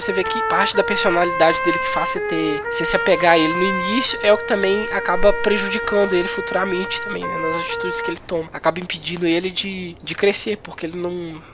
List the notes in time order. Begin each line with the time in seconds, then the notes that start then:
0.00 A#4
0.22 A4
0.74 A#4
1.20 C5
2.15 G#4
2.63 A#4
3.10 C5
4.08 A#4
7.21 C5
7.68 A#4